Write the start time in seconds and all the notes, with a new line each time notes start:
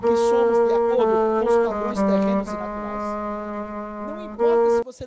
0.02 A#3
0.97 A3
1.44 A#3
1.69 G#3
1.95 G3
2.45 G#3
4.37 A#3